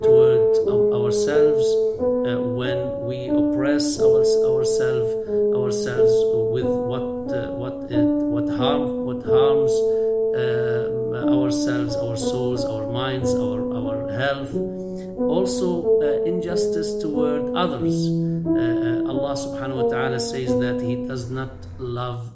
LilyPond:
\new Staff \with { instrumentName = "tuba" } { \time 4/4 \tempo 4 = 91 a4 gis4 a4 b4 | cis'4 d'4 a2 | gis4 a4 b4 cis'4 | d'4 b4 a2~ |
a4 d'4 cis'8 b8 cis'4 | b4 cis'4 fis4 b4 | a4 gis4 b4 e4 | e'4 cis'4 ais4 b4 | }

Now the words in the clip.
toward um, ourselves uh, when we oppress our, ourselves ourselves with what uh, what it what harm what harms um, ourselves, our souls, our minds, our our health also uh, injustice toward others. Uh, uh, Allah subhanahu wa ta'ala says that He does not love